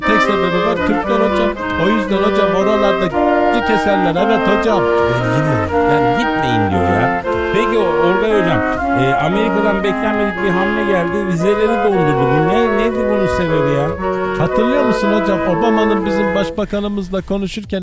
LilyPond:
<<
  \new Staff \with { instrumentName = "flute" } { \time 4/4 \tempo 4 = 116 dis''4 d''8 dis''16 f''16 d''4 c''4 | d''4 dis''4 f''4 g''4 | f''8 dis''8 d''4 dis''4 f''4 | g''4 f''4 c''4 cis''4 |
dis''4 f''4 dis''2 | cis''2 dis''8 f''8 fis''4~ | fis''8 e''8 dis''4 cis''2 | dis''4 e''8 dis''8 cis''4 b'4 | }
  \new Staff \with { instrumentName = "oboe" } { \time 4/4 d''8 c''4 b'16 a'16 b'4 c''4 | b'4 c''4 ais'2 | c''4 ais'4. a'8 ais'4~ | ais'4 a'4 c''4 ais'4 |
gis'8 fis'8 f'4 ais'4 gis'4~ | gis'2 b'4 cis''8 b'8 | cis''4 b'2 ais'4 | b'2 a'4 gis'4 | }
  \new Staff \with { instrumentName = "clarinet" } { \time 4/4 dis'8 g'8 gis'8 d'8 g'8 f'8 dis'4 | g'2 f'4 dis'8 d'8 | c'4 f'4 dis'4 d'4 | dis'8 d'8 c'4 f'2 |
dis'4 cis'2 c'4 | f'2 gis'4 fis'4~ | fis'2 gis'4 fis'4~ | fis'4 e'2. | }
  \new Staff \with { instrumentName = "bassoon" } { \time 4/4 c'4 f4 g4 gis4 | g4 c'4 d'4 dis'4 | a4 ais4 c'4 ais4 | dis4 f4 a4 ais4 |
c'4 cis'4 fis4 gis4 | cis2 gis4 ais4~ | ais4 b4 e4 fis4 | b8 a8 gis4 a4 e4 | }
>>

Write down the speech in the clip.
tek sebebi var Türkler hocam. O yüzden hocam oralarda keserler evet hocam. Ben yine. Yani gitmeyin diyor ya. Peki Orgay hocam e, Amerika'dan beklenmedik bir hamle geldi. Vizeleri dondurdu. Bu ne nedir bunun sebebi ya? Hatırlıyor musun hocam Obama'nın bizim başbakanımızla konuşurken